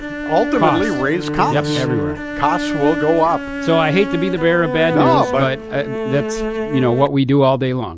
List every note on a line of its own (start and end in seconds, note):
0.00 1.09 D4
1.10 2.16 D3
2.16 3.25 D4
3.28 4.37 C#4
4.37 5.41 B3
5.41 7.05 A3